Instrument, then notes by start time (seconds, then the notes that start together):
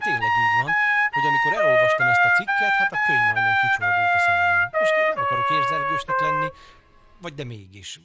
trumpet
0.00 G#5
0.20 A#5
0.66 G#5
1.12 A#5
1.55 D#5
1.99 F5
2.46 G5
2.92 G#5
3.35 G5
3.80 F5
4.72 D#5
5.15 C#5
6.08 C5